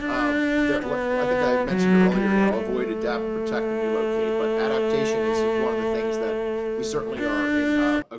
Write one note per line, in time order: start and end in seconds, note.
0.00 0.82 D4
0.82 1.66 B3
1.69 2.12 F#3
2.13 2.52 G3
2.52 7.17 A3
7.18 8.02 D4